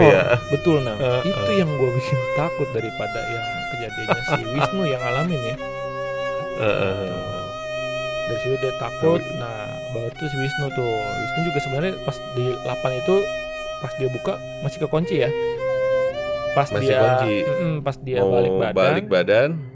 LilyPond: \new Staff \with { instrumentName = "violin" } { \time 4/4 \tempo 4 = 108 dis''2 d''4 c''4~ | c''4 f''2 fis''4 | dis''4 e''8 dis''8 cis''2 | dis''1~ |
dis''2~ dis''16 fis''4 f''8.~ | f''4~ f''16 dis''2~ dis''8.~ | dis''2. ais'4 | c''4 d''4 dis''4 c''4 | }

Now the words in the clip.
ya. betul nah Heeh. itu yang gua bikin takut daripada yang kejadiannya si Wisnu yang ngalamin ya Heeh. Tuh. Dari situ dia takut nah baru tuh si Wisnu tuh Wisnu juga sebenarnya pas di 8 itu pas dia buka masih kekunci ya pas Masih dia kunci. Mm-mm, pas dia Mau balik badan balik badan.